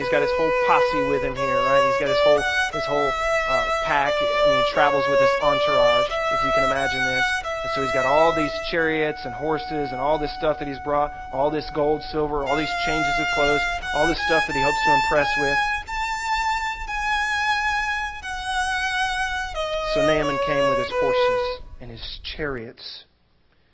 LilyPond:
\new Staff \with { instrumentName = "violin" } { \time 4/4 \tempo 4 = 89 b'2 cis''4 d''8 fis''8 | e''2 d''4 cis''4 | d''4 e''4 fis''4 e''4~ | e''4 fis''2.~ |
fis''2~ fis''8 f''4.~ | f''8 fis''8 gis''8 a''4 gis''4 a''8~ | a''4 gis''2 fis''4~ | fis''4 dis''4 cis''4 b'4 | }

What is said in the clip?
he's got his whole posse with him here, right? He's got his whole his whole uh, pack. I mean, he travels with his entourage, if you can imagine this. And so he's got all these chariots and horses and all this stuff that he's brought, all this gold, silver, all these changes of clothes, all this stuff that he hopes to impress with. So Naaman came with his horses and his chariots.